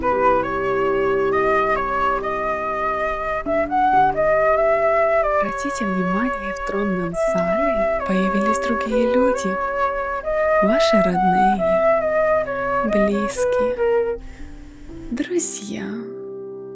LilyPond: \new Staff \with { instrumentName = "flute" } { \time 4/4 \tempo 4 = 135 b'4 cis''2 dis''4 | cis''4 dis''2~ dis''8. e''16~ | e''16 fis''4 dis''4 e''4. d''16~ | d''16 cis''2.~ cis''8. |
e''2 cis''2 | b'4 cis''2 dis''4 | e''4 fis''4 e''4 dis''4 | cis''4 dis''8 cis''8 b'4 ais'4 | }